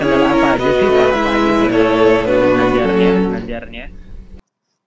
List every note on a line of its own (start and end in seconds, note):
0.00 0.56 C#4
0.00 0.59 E4
0.00 0.29 G#4
0.00 0.56 C#5
0.31 0.59 A#4
0.58 0.85 B3
0.58 1.14 F#4
0.58 1.71 B4
0.58 1.12 D#5
0.85 1.13 A3
1.12 1.69 G#3
1.12 2.25 E4
1.12 1.68 E5
1.70 2.25 A3
1.70 2.27 A4
1.70 2.25 C#5
2.25 2.81 B3
2.25 2.81 D4
2.25 3.39 F#4
2.25 2.81 B4
2.81 3.39 F#3
2.81 3.39 C#4
2.81 3.37 A4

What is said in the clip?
kendala apa aja sih pas apa aja sih ngajarnya ngajarnya?